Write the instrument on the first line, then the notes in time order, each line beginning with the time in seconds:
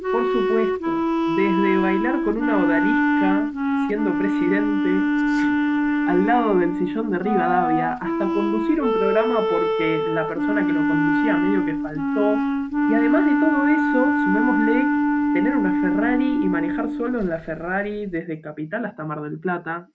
clarinet
0.00 F#4
0.79 E4
2.36 D4
3.52 C#4
3.93 D4
7.20 B3
8.01 E4
8.78 A4
10.34 D4
11.92 C#4
12.69 D4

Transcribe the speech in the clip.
Por supuesto, desde bailar con una odalisca siendo presidente al lado del sillón de Rivadavia, hasta conducir un programa porque la persona que lo conducía medio que faltó. Y además de todo eso, sumémosle tener una Ferrari y manejar solo en la Ferrari desde Capital hasta Mar del Plata.